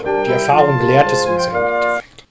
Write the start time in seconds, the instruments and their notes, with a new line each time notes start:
0.00 tuba G3, trombone D4, horn A#4, trumpet G5
0.27 trombone E4
0.50 tuba F3, trombone F4, horn A4
0.56 trumpet A5
0.78 tuba G3, horn A#4
1.03 tuba G#3, horn C5
1.25 tuba F3, trumpet G#5
1.38 trumpet G5
1.51 tuba A#3, horn D5, trumpet F5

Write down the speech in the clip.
die Erfahrung lehrt es uns ja im Endeffekt.